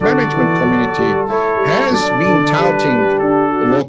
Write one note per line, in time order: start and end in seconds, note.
0.00 0.31 D3
0.00 1.28 F#4
0.00 2.86 A4
0.00 1.26 D5
0.33 0.62 E3
0.62 0.94 F#3
0.97 1.28 G3
1.28 1.56 A3
1.28 1.90 E4
1.28 1.93 C#5
1.56 1.87 G3
1.90 2.22 F#3
1.90 3.81 D4
1.90 2.54 D5
2.25 2.56 D3
2.54 3.19 G3
2.54 3.18 B4
2.87 3.50 G4
3.18 3.81 D4
3.18 3.81 A4
3.50 3.81 F#4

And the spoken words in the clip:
Management Community, has been touting low